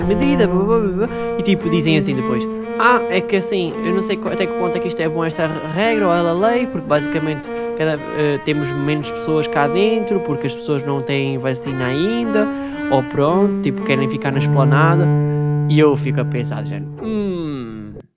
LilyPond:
\new Staff \with { instrumentName = "double bass" } { \time 4/4 \tempo 4 = 113 f2 ais4 a8 g8 | a4 ais2 a4 | ais2 dis'4 d'4 | c'4 d'4 ais4 dis'4 |
f'4 ais2.~ | ais2 f'4 cis'4 | d'4 g4 a4 d4~ | d1 | }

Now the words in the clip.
medida, blá, blá, blá, e tipo, dizem assim depois, ah, é que assim, eu não sei até que ponto é que isto é bom esta regra ou ela lei, porque basicamente cada, uh, temos menos pessoas cá dentro, porque as pessoas não têm vacina ainda, ou pronto, tipo, querem ficar na esplanada, e eu fico a pensar, gente, hum,